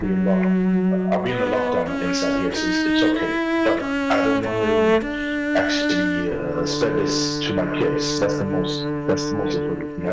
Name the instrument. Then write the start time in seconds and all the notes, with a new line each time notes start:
cello
0.02 F#3
1.26 B3
1.86 C#4
2.54 D#4
3.15 E4
3.80 C#4
4.44 A3
5.01 D4
6.32 D3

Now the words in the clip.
be locked. I'll be in a lockdown inside here, so it's, it's okay. But I don't want to actually uh, spread this to my kids. That's the most. That's the most important thing. I